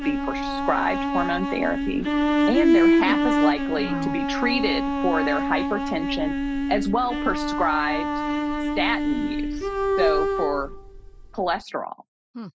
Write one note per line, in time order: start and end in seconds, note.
0.00 2.02 C#4
2.04 2.53 D4
2.53 3.04 E4
3.05 3.55 D4
3.55 7.08 C#4
7.09 9.61 D4
9.61 10.62 G4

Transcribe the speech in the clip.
be prescribed hormone therapy and they're hmm. half as likely wow. to be treated for their hypertension as well prescribed statin use so for cholesterol hmm.